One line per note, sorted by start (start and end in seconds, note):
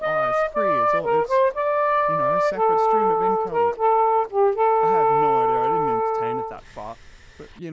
0.00 0.50 D#5
0.53 1.02 D5
1.02 1.27 A#4
1.28 1.53 C5
1.54 2.53 D5
2.53 3.50 A4
3.50 3.75 A#4
3.76 4.27 A4
4.29 4.55 G4
4.55 6.57 A4